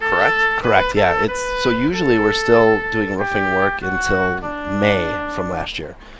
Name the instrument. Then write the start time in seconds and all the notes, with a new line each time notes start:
oboe
0.00 A4
0.63 B4
0.95 A4
1.27 B4
1.92 A4
3.18 G4
3.81 F#4
4.41 D4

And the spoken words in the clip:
Correct. Correct. Yeah. It's so usually we're still doing roofing work until May from last year.